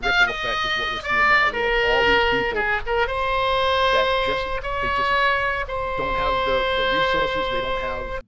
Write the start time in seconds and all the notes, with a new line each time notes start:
0.02 F5
0.27 D#5
1.03 D5
1.52 A#4
2.54 G#4
2.86 A#4
3.07 C5
4.62 C#5
5.67 C5